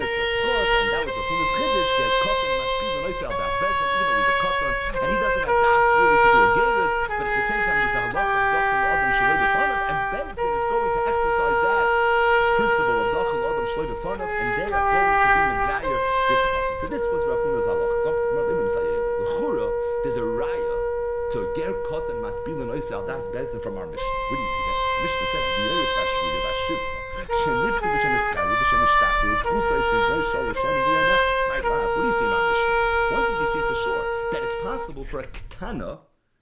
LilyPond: \new Staff \with { instrumentName = "oboe" } { \time 4/4 \tempo 4 = 55 ais'4 c''2 cis''4~ | cis''8 c''8 ais'4. gis'4 g'8~ | g'4. ais'2~ ais'8~ | ais'4 gis'8 g'4 c''4 ais'8~ |
ais'1~ | ais'2 c''2~ | c''4 ais'8 gis'8 d''4 ais'4 | c''4 ais'2. | }